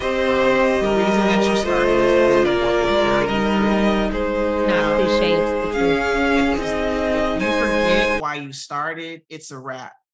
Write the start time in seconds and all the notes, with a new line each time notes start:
0.00 C4 G4 C5 D#5
0.80 G3 A#4
1.63 A3 F4 C5
2.45 A#3 A#4 D5
2.89 G#3
3.27 G3 D#4 D#5
4.11 G#3 G#4 C5
5.72 C#4 F5
6.57 C4 D#4 D#5
7.39 G#3 C5 G#5